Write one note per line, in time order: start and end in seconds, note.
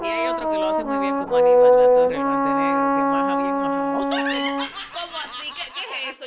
0.00 0.41 E4
0.41 0.84 D#4
0.84 1.27 C#4
1.29 2.13 B3
2.13 4.70 C#4